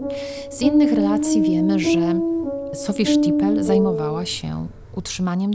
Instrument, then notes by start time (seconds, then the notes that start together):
tuba
0.00 C#4
0.61 D4
1.21 D#4
1.83 E4
2.43 C#4
3.04 D4
3.65 A3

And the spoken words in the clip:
Z innych relacji wiemy, że Sophie Stipel zajmowała się utrzymaniem